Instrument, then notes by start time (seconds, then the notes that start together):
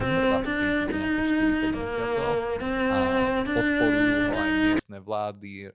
cello
0.00 C4
0.44 D4
0.91 D#4
1.73 A#3
2.60 C4
3.45 D4
4.34 D#4